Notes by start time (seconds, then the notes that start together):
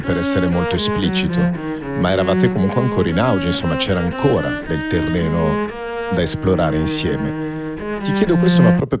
0.03 C#4
0.52 A#3
0.76 G#3
1.05 F#3
1.28 F3
1.55 D#3
1.81 C#3
2.07 F#3
2.56 G#3
3.11 C#4
3.62 C4
3.89 A#3
4.11 C4
4.36 D4
4.66 D#4
5.19 G#3
5.69 A#3
6.22 D#3
7.79 G#3
8.01 G3
8.28 F3